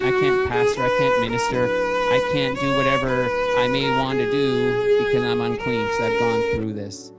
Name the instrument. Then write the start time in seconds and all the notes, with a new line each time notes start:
violin
0.00 F#4
0.52 G#4
0.76 B4
1.28 A#4
1.53 B4
2.54 C#5
3.08 B4
3.80 A#4
4.09 G#4
5.58 A#4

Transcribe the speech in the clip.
I can't pastor. I can't minister. I can't do whatever I may want to do because I'm unclean because I've gone through this.